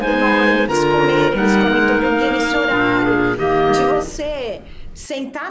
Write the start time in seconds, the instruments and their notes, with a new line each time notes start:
0.00 cello G#3, clarinet D#4 C5, oboe G#5
0.68 cello D3, clarinet F4 A#4, oboe A#5
1.33 cello G3, clarinet D#4, oboe F#5
1.68 cello G#3
2.02 cello A#3, oboe F5
2.68 cello A#2, clarinet D4
3.02 clarinet G#4
3.37 cello D#3, clarinet A#3 G4, oboe D#5